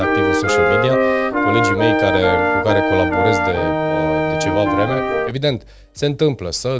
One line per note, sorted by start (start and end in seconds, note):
0.00 0.44 D#4
0.00 0.44 G4
0.00 0.46 A#4
0.00 0.42 G5
0.42 0.66 G#3
0.42 0.90 G#4
0.42 1.32 C5
0.42 0.86 F5
0.68 0.89 A#3
0.89 1.31 C4
0.89 1.33 G4
0.89 1.34 D#5
1.31 1.75 D4
1.31 1.77 F4
1.31 4.85 A#4
1.31 1.78 F5
1.77 2.21 D#4
1.77 2.20 D#4
1.77 2.21 G5
2.20 2.65 A#3
2.20 2.65 D4
2.20 2.65 F5
2.65 3.08 D#4
2.65 3.11 D#4
2.65 3.11 G5
3.08 3.55 A#3
3.08 3.52 D4
3.08 3.52 F5
3.52 4.43 D#3
3.52 4.65 D#4
3.52 5.29 G5
4.43 4.62 D#4
4.62 4.84 D4
4.62 4.87 F4
4.85 5.08 C4
4.85 5.31 G4
4.85 5.29 D#5
5.10 5.31 A#3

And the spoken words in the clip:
activ în social media, colegii mei care, cu care colaborez de, uh, de ceva vreme, evident, se întâmplă să